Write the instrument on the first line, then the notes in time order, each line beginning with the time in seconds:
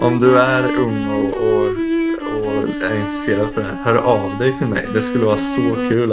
viola
0.00 E4
0.21 C#4
0.44 D4
0.87 C#4
1.33 F#4
1.75 E4
2.19 D4
2.43 C#4
2.65 D4
3.52 C#4
4.83 B3
5.29 C#4
5.73 B3